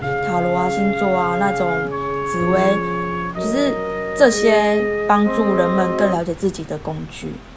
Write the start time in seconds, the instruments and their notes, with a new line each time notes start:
0.00 tuba C#3, trombone C#4, horn G#4, trumpet F5
1.90 trumpet C#5
2.39 tuba F3
3.34 tuba F#3, horn A#4, trumpet D#5
4.29 tuba G#3, horn G#4
5.23 trombone C4
5.73 horn F#4